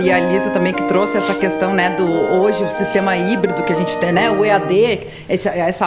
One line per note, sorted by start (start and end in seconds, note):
0.00 0.70 C4
0.00 0.72 D#4
0.00 0.68 C5
0.00 0.72 G#5
0.68 1.39 D4
0.68 1.39 F4
0.68 2.05 A#4
0.68 1.38 F5
1.38 2.07 D#4
1.38 1.73 D#4
1.38 2.06 G5
1.76 2.10 D4
2.06 2.74 G#3
2.06 3.46 D#4
2.06 2.76 C5
2.06 2.40 F5
2.42 2.59 G5
2.61 2.73 G#5
2.73 4.11 A#3
2.73 4.80 A#4
2.73 3.41 G5
3.44 4.12 D4
3.44 3.75 F5
3.75 4.77 D#5
4.12 4.83 D#3
4.12 4.80 G4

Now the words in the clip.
e a Lisa também que trouxe essa questão né, do hoje o sistema híbrido que a gente tem, né, o EAD, esse, essa